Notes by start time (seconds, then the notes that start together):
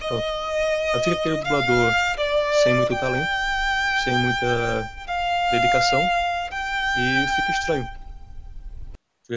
0.00 D#5
1.44 F5
2.17 D5
2.90 G5
5.07 F5
6.50 G5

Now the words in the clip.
e pronto. Aí fica aquele dublador sem muito talento, sem muita dedicação e fica estranho. Fica